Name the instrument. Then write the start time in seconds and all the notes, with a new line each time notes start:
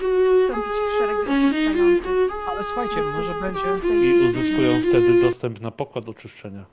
viola
0.00 F#4
0.52 G#4
1.26 C#4
1.51 D#4
1.74 F4
2.04 F#4
2.29 G#4
3.54 G4
3.83 F4
4.33 D#4
4.83 F4